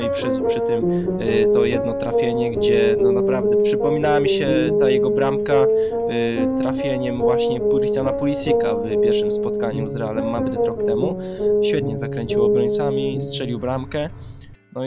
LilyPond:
\new Staff \with { instrumentName = "tuba" } { \time 4/4 \tempo 4 = 142 cis'8 c'8 ais4 f8 fis8 gis4 | cis'4 ais4 gis4 g4 | gis4 ais8 gis8 g8 dis8 gis4~ | gis4 a4 ais4 c'4 |
cis'4 ais4 gis4 cis'4 | ais4 gis2 cis4 | cis'8 c'8 ais8 gis8 fis4 gis4 | cis4 gis2 cis4 | }